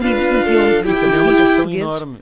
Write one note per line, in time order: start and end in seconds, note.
0.00 0.83 D4
0.00 0.84 F4
0.00 0.44 B4
0.00 0.82 F5
0.44 0.84 A4
0.84 1.64 E4
0.84 1.64 G4
0.84 1.64 G5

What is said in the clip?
livro, 111 E também é uma canção enorme.